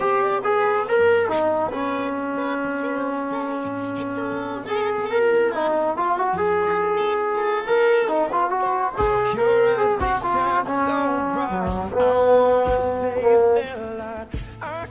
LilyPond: \new Staff \with { instrumentName = "trombone" } { \time 4/4 \tempo 4 = 141 g'4 gis'4 ais'4 dis'4 | cis'1~ | cis'2. gis'4 | ais'4 dis'4 f'8 fis'8 gis'4~ |
gis'2 ais'4 dis'8 f'8 | fis'4 gis'4 ais'4 gis'8 fis'8 | f'4 cis'2 fis4 | b2. ais4 | }